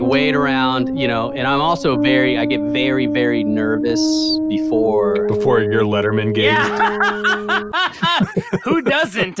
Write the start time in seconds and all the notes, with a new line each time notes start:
0.00 C4
0.94 C#4
1.91 D4
3.85 D#4
4.81 G#3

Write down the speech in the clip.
wait around, you know. And I'm also very, I get very, very nervous before Before your Letterman gig. Yeah. Who doesn't?